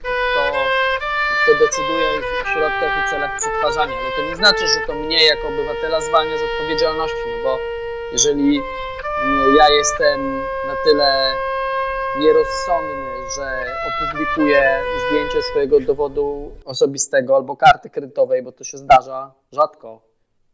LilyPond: \new Staff \with { instrumentName = "oboe" } { \time 4/4 \tempo 4 = 123 b'4 c''4 d''4. c''8~ | c''8 b'8 g'2 a'8 ais'8 | c''4 a'4 ais'2~ | ais'1~ |
ais'4. c''4 d''4.~ | d''8 c''2.~ c''8~ | c''1 | e''4 d''8 c''8 b'2 | }